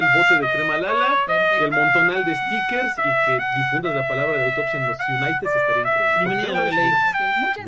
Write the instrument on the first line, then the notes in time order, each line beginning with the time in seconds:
trumpet
0.00 F5
0.41 D#5
0.87 C#5
1.27 D#5
1.71 F5
2.14 F#5
2.96 E5
3.38 F#5
3.84 E5
4.98 F#5
5.44 D5
5.84 E5
6.25 F#5
6.53 G5
6.71 A5
7.13 G5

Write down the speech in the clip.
el bote de crema Lala, Perfecto. el montonal de stickers y que difundas la palabra de autopsia en los United estaría increíble. Bienvenida, Lorelei. muchas